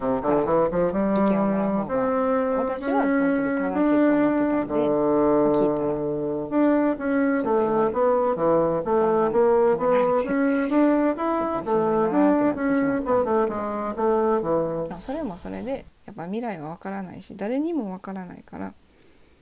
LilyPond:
\new Staff \with { instrumentName = "bassoon" } { \time 4/4 \tempo 4 = 129 c8 d8 e8 f8 g2 | c'2 cis'2 | d'2 d2~ | d2 d'4 cis'4 |
a4 b4 e4 a4 | ais4 b4 cis'4 d'4 | e'4 a4 d'4 cis'4 | b8 a8 gis4 a4 e4 | }